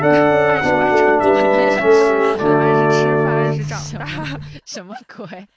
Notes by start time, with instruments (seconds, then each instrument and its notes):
0.00 tuba D4, trombone A4, horn D5, trumpet F#5
0.30 tuba C#4
0.62 tuba B3, trombone D4, horn F#4
0.90 tuba A3
1.19 tuba G3, horn B4, trumpet E5
1.78 tuba A3, trombone C#4, horn A4
2.07 horn G4
2.38 tuba D3, trombone A3, horn F#4, trumpet D5